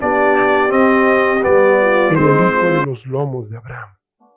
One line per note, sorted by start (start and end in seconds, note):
0.00 0.72 B3
0.00 0.68 D4
0.00 1.80 G4
0.00 0.71 D5
0.68 1.40 C4
0.68 1.43 C4
0.68 1.43 D#5
1.42 2.16 G3
1.42 2.13 B3
1.42 2.15 D5
1.81 2.15 F4
2.14 2.84 G#3
2.14 2.84 C4
2.14 2.51 D#4
2.14 2.84 C5
2.52 2.84 F4